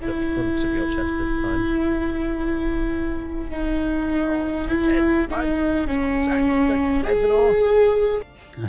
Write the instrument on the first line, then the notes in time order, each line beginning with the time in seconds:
viola
0.00 E4
3.50 D#4
4.67 E4
5.30 D#4
5.87 C#4
7.03 G#4